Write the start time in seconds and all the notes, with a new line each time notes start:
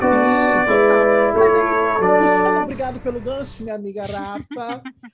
0.00 B3 D4 F#4 D5
0.67 G#3 E4 B4
1.33 A3 A4 C#5
1.99 F#3 D4 D5